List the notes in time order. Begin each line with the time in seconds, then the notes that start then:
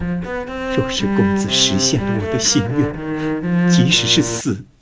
0.00 F3
0.25 B3
0.47 C4
0.99 G3
1.47 C3
1.97 G3
2.20 A3
2.47 A#3
2.70 D3
2.94 D#3
3.42 F3
3.92 A#2